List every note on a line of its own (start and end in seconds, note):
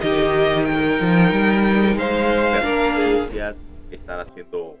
0.00 1.00 D#3
0.00 2.61 D#4
0.00 0.68 G4
0.00 0.64 D#5
0.64 1.97 A#4
0.64 1.95 G5
1.00 1.31 F3
1.31 1.95 G3
1.95 2.60 G#3
1.95 2.62 C5
1.95 3.28 F5
2.61 3.29 A#3
2.61 3.26 D4
2.61 2.95 A#4
2.95 3.28 G#4